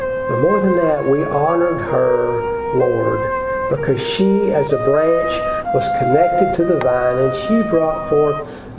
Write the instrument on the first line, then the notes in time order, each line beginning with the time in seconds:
flute
0.00 C5
0.94 C#5
1.87 A#4
2.79 C5
3.75 A#4
4.69 D#5
5.63 F5
6.58 D#5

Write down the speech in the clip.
But more than that, we honored her Lord because she, as a branch, was connected to the vine and she brought forth